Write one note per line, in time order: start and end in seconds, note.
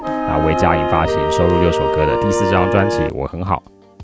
0.00 1.04 C4
0.00 0.52 D#4
0.00 2.07 D#5
0.00 1.01 G#5
0.52 1.03 F4
1.01 3.10 A#3
1.01 2.06 G4
1.01 2.56 A#5
2.06 3.09 F4
2.06 3.10 D5
2.56 3.08 G#5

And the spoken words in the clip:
那魏佳莹发行收录六首歌的第四张专辑《我很好》。